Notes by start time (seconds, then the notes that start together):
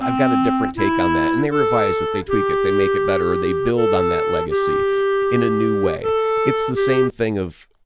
0.00 C4
0.74 E4
1.48 A4
2.27 G4
3.74 A4
4.48 G4
6.01 A4
6.73 G4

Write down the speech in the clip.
I've got a different take on that. And they revise it, they tweak it, they make it better, or they build on that legacy in a new way. It's the same thing of